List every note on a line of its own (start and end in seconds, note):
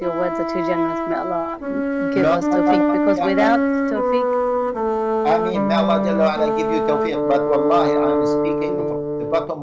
0.00 1.58 E4
1.60 2.39 C#4
2.39 3.18 D4
3.18 3.94 C#4
3.94 4.73 B3
4.74 5.52 A3
5.52 6.31 G3
6.34 7.10 A3
7.10 9.47 D3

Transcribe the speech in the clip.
Your words are too generous. May Allah give No, us no, no, tawfiq. no. Because without tawfiq, I mean, may Allah Jalla ala give you tawfiq, but wallahi, I'm speaking Mm. from the bottom